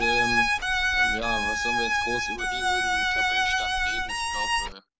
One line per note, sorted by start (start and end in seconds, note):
0.00 0.58 G#5
0.61 1.19 F#5
1.22 2.38 G#5
2.38 4.09 F#5
4.09 4.67 A#5